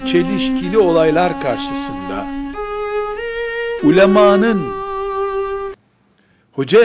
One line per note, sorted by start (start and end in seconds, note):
0.00 0.62 C4
0.62 2.53 C#4
2.53 3.17 G#4
3.17 3.79 A#4
3.79 4.43 F#4
4.44 5.72 G4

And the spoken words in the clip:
çelişkili olaylar karşısında ulemanın hoca